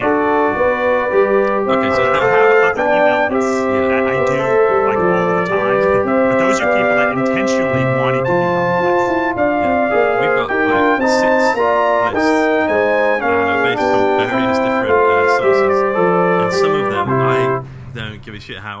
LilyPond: <<
  \new Staff \with { instrumentName = "trumpet" } { \time 4/4 \tempo 4 = 109 d''2. e''4 | f''4 g''4 e''2~ | e''4 d''2 e''4 | f''4 e''2 a''4~ |
a''4 f''2 g''4 | a''4 ais''4 g''4 gis''4 | f''4 g''2 f''4 | e''8 d''2~ d''8 c''4 | }
  \new Staff \with { instrumentName = "horn" } { \time 4/4 a'4 b'2 c''4~ | c''4 d''4 c''2~ | c''2 b'4 c''4 | d''4 c''2.~ |
c''4 d''4. c''8 ais'4 | c''4 d''4 ais'4 c''4 | ais'8 gis'8 g'4 c''2~ | c''2~ c''8 b'8 g'4 | }
  \new Staff \with { instrumentName = "trombone" } { \time 4/4 fis'2 g'2 | a'4 d'4 g'2 | a'2 g'2~ | g'2. f'4~ |
f'2 gis'4 g'8 f'8 | dis'4 f'4 dis'2 | cis'4 d'4 e'4 f'4 | g'4 a'4 g'8. f'16 e'4 | }
  \new Staff \with { instrumentName = "tuba" } { \time 4/4 d'4 b4 g4 c'8 b8 | a4 b4 c'4. b8 | a8 g8 f4 g4 c'4 | b4 c'4 c4 f4 |
f'8 e'8 d'8 c'8 ais4 dis'8 d'8 | c'4 ais4 dis'4 gis4 | ais4 b4 c'4 a4 | g4 f4 g4 c4 | }
>>